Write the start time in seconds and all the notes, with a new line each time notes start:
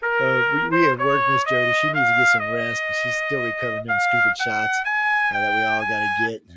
0.02 A#4
0.71 C5
0.98 C#5
1.45 D#5
1.94 F5
2.39 D#5
3.88 F5
4.38 F#5
4.84 G#5
5.32 G5
5.80 G#5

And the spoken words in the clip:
uh, we, we have work, Miss Jody. She needs to get some rest. and She's still recovering them stupid shots uh, that we all got to get.